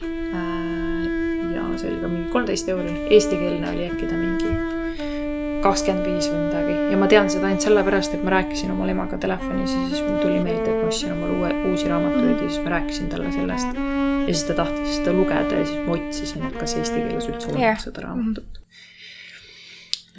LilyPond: \new Staff \with { instrumentName = "viola" } { \time 4/4 \tempo 4 = 109 e'1~ | e'4 d'2 e'4~ | e'4 d'2.~ | d'1~ |
d'4 c'4 d'4 a4 | d'1 | cis'8 b8 cis'4 d'2~ | d'4.~ d'16 c'16 ais2 | }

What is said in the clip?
äh,. ja see oli ka mingi kolmteist euri, eestikeelne oli äkki ta mingi kakskümmend viis või midagi ja ma tean seda ainult sellepärast, et ma rääkisin omal emaga telefonis ja siis mul tuli meelde, et ma ostsin omale uue, uusi raamatuid mm -hmm. ja siis ma rääkisin talle sellest. ja siis ta tahtis seda lugeda ja siis ma otsisin, et kas eesti keeles üldse on yeah. seda raamatut mm. -hmm.